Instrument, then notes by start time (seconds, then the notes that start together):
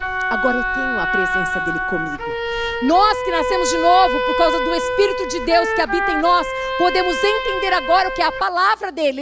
oboe
0.00 F#4
2.19 A#4
2.93 B4
5.48 A4
5.87 G4
6.23 C5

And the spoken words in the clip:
Agora eu tenho a presença dele comigo. Nós que nascemos de novo por causa do Espírito de Deus que habita em nós, podemos entender agora o que é a palavra dele.